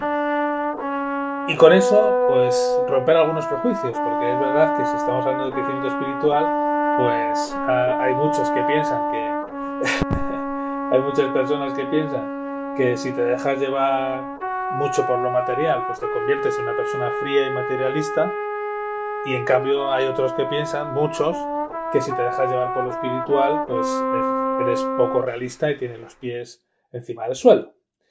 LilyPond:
\new Staff \with { instrumentName = "trombone" } { \time 4/4 \tempo 4 = 76 d'4 cis'4 b2 | e'4 d'2 cis'4 | d'4. cis'8 d'2 | cis'1~ |
cis'2~ cis'16 fis'4.~ fis'16~ | fis'16 gis'2.~ gis'8.~ | gis'4 e'2 d'8 e'8 | fis'4 e'8 d'8 c'2 | }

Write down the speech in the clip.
Y con eso, pues romper algunos prejuicios, porque es verdad que si estamos hablando de crecimiento espiritual, pues hay muchos que piensan que... hay muchas personas que piensan que si te dejas llevar mucho por lo material, pues te conviertes en una persona fría y materialista, y en cambio hay otros que piensan, muchos, que si te dejas llevar por lo espiritual, pues eres poco realista y tienes los pies encima del suelo.